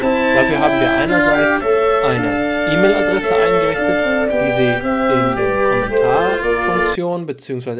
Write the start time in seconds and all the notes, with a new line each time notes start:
0.00 C4 E4 C5 A5
0.53 C#4 E5 G5
1.07 D4 F4 D5 F5
1.34 G4
1.59 A3 A4 C#5 E5
2.16 D4 D5 F5
3.21 A3 C#5 E5
3.73 D4 D5 F5
4.03 C4
4.29 B3 G4 G5
4.82 C4 C5 E5
5.36 G3 B4 D5
5.89 A3 C5
6.17 F4
6.42 A#3 A#4 D5
6.72 A4